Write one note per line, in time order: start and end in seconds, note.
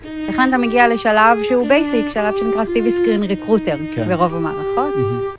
0.03 0.53 D#4
0.53 1.06 G4
1.06 1.60 G#4
1.61 2.14 D4
2.15 2.66 G4
2.66 3.19 F4
3.22 4.29 D#4
4.29 5.36 G4